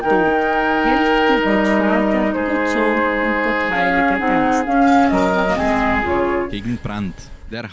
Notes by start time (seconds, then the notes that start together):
0.00 D#3 D#4 A#4 G5
1.42 G3 D#5
2.33 G#3 G#4 C5
3.70 C#4 F5
4.18 C4 D#4 F#5
4.65 C#4 F5
5.08 F#3 A#4 D#5
5.32 C4
5.47 A#3
5.56 G#3 C4 G#4
6.02 C#3 F4 C#5